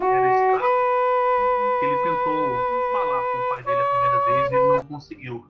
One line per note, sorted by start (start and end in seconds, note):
0.00 0.59 F#4
0.59 3.59 B4
3.64 4.49 C#5
4.49 4.79 B4